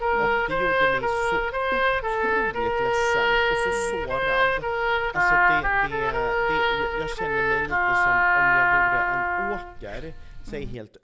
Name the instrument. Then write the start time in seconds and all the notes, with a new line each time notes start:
oboe
0.00 A#4
0.49 C5
1.01 A#4
1.52 C5
2.02 A4
2.53 A#4
4.09 C5
4.62 A#4
5.14 F4
5.62 G4
5.90 A4
6.12 A#4
7.17 A4
7.69 F4